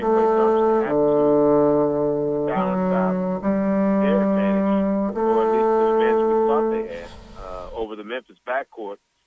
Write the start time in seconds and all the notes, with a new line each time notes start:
0.00 A3
0.85 D3
2.54 F#3
3.41 G3
5.14 A3